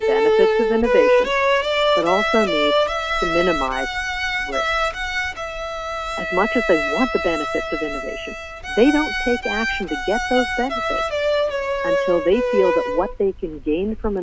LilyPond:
\new Staff \with { instrumentName = "violin" } { \time 4/4 \tempo 4 = 146 a'2 b'4 cis''4 | d''4 e''4 d''4 e''4~ | e''4 fis''2 e''4 | fis''4 e''2.~ |
e''1~ | e''4 fis''2 g''4 | fis''2 e''4 d''4 | cis''2 b'2 | }